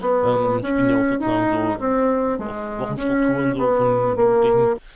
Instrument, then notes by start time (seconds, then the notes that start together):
bassoon
0.00 B3
0.62 C#4
1.20 D#4
1.79 C4
2.38 G#3
2.96 C#4
3.58 B3
4.16 A#3